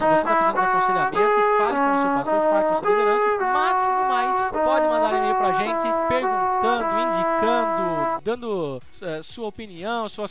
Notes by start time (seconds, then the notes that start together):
0.00 D#4
0.25 E4
0.56 F#4
1.15 G#4
1.70 C#4
2.25 D#4
2.84 G#4
3.39 F#4
4.54 D#4
5.10 F#4
5.66 E4
6.22 F#4
6.80 E4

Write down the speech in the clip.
Se você tá precisando de aconselhamento, fale com o seu pastor, fale com a sua liderança. Mas, no mais, pode mandar e-mail pra gente perguntando, indicando, dando eh, sua opinião, suas